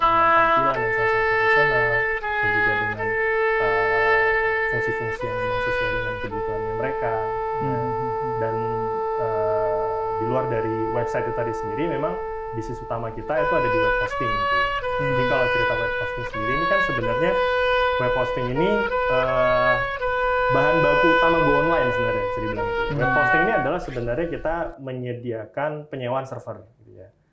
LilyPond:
\new Staff \with { instrumentName = "oboe" } { \time 4/4 \tempo 4 = 81 e'4 a'2 gis'4 | a'2. b'4~ | b'8 a'2.~ a'8~ | a'1~ |
a'2 b'4 cis''4 | b'2 cis''4 b'4~ | b'4 ais'8 b'8 cis''4 b'4~ | b'2~ b'8 ais'8 fis'4 | }